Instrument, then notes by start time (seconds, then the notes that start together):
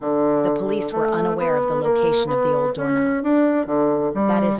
bassoon
0.00 D3
0.91 A3
1.38 B3
1.83 A#3
2.26 B3
2.77 C#4
3.23 D4
3.66 D3
4.14 G3